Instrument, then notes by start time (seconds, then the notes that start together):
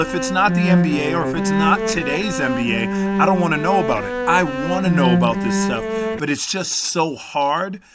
cello
0.00 C4
0.47 F3
0.91 C3
1.34 G3
1.74 A3
1.98 B3
2.22 C4
2.65 G3
3.52 A3
3.97 B3
4.42 C4
4.83 F3
5.33 G3
5.74 A3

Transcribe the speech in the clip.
if it's not the NBA or if it's not today's NBA, I don't want to know about it." I want to know about this stuff, but it's just so hard.